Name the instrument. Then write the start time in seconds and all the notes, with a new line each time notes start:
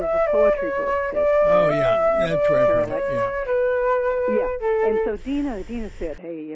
flute
0.00 E5
0.26 D5
0.56 C#5
1.14 D5
1.70 E5
2.29 D5
2.89 C#5
3.46 B4
4.60 A4